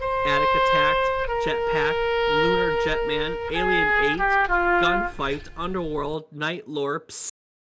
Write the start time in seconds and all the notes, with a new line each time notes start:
0.00 C5
1.28 A#4
3.53 G#4
4.18 G4
4.48 F4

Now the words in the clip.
Atic Atac, Jetpac, Lunar Jetman, Alien 8, Gunfight, Underwurlde, Knight Lore, Psst,